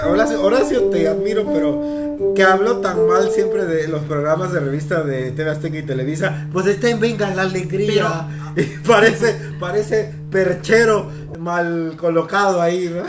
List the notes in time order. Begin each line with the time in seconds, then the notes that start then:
0.01 D4
0.76 G3
1.45 D4
2.18 G3
2.94 A3
3.65 D3